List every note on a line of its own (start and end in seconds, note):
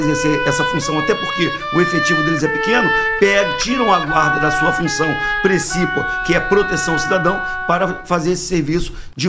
0.00 0.81 B4
0.81 1.59 C#5
1.59 2.40 D5
2.43 3.22 A4
3.22 3.63 B4
3.67 4.07 C#5
4.07 4.83 F#4
4.83 5.64 G#4
5.69 8.12 F#4